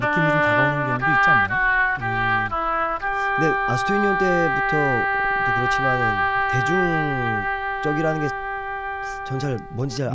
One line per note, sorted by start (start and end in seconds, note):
0.00 0.99 D4
1.00 1.48 G4
1.48 1.98 F#4
2.00 2.50 G4
2.50 3.00 E4
3.00 10.00 G4